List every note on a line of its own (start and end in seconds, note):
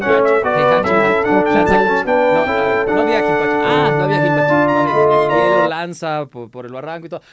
0.00 0.43 A3
0.00 0.41 C#4
0.00 0.41 C#5
0.00 0.20 F#5
0.24 0.44 E5
0.43 0.83 B3
0.43 0.84 F#4
0.43 0.82 B4
0.43 0.83 D5
0.82 1.24 C#4
0.82 1.24 E4
0.82 2.04 A4
0.82 1.24 E5
1.24 1.85 D4
1.24 1.65 D4
1.24 1.44 F#5
1.45 1.65 G5
1.65 2.04 F#3
1.65 2.06 A5
1.87 2.06 C#4
2.04 2.45 B3
2.04 2.46 D4
2.04 2.46 B4
2.04 2.87 G5
2.45 2.86 C#4
2.45 2.87 E4
2.45 4.08 A4
2.86 3.67 D4
2.86 4.48 D4
2.86 4.08 F#5
3.67 4.48 D3
4.09 4.89 D5
4.09 4.67 A5
4.48 4.88 D4
4.48 5.69 F4
4.67 4.86 A#5
4.86 5.29 D#5
4.86 5.07 B5
4.93 5.31 A3
5.10 5.29 C6
5.29 5.69 A#3
5.29 5.69 D5
5.29 5.69 A#5